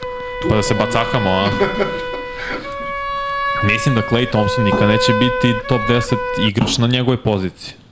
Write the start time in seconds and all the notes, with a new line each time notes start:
0.00 B4
2.62 C#5
4.34 B4
5.63 C#5
6.07 B4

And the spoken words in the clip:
pa da se bacakamo, a? Mislim da Clay Thompson nikad neće biti top 10 igrač na njegove poziciji,